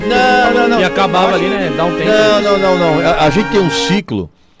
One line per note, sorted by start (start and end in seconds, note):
0.00 0.79 G#3
0.00 0.79 D#4
0.00 1.19 G#4
0.00 0.78 C5
0.78 1.59 A#3
0.78 1.59 C#4
0.78 1.58 C#5
1.21 1.61 G4
1.59 2.39 C4
1.59 2.39 D#4
1.59 3.21 G#4
1.59 2.37 D#5
2.37 3.99 C#4
2.37 3.22 C#4
2.37 3.17 F5
3.22 3.99 A#3
3.22 3.99 A#4
3.22 3.99 G5